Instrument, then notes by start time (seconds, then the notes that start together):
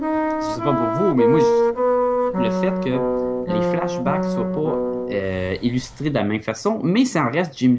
bassoon
0.00 D#4
0.58 E4
1.16 A#3
1.74 B3
2.32 F#3
2.88 B2
3.46 F3
4.03 F#3
4.61 B2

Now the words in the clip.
Je sais pas pour vous, mais moi, je- le fait que les flashbacks soient pas euh, illustrés de la même façon, mais ça en reste Jim